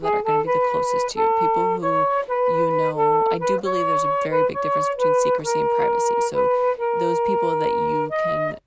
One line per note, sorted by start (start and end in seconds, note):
0.01 0.23 G#4
0.23 0.44 A4
0.44 1.12 B4
1.15 1.79 A4
1.79 2.25 C#5
2.27 2.94 B4
2.94 3.38 A4
3.38 3.60 B4
3.62 4.29 C#5
4.29 4.51 B4
4.51 4.96 C#5
4.96 5.41 B4
5.43 6.31 A#4
6.31 6.76 B4
6.77 8.09 A#4
8.09 8.54 D#5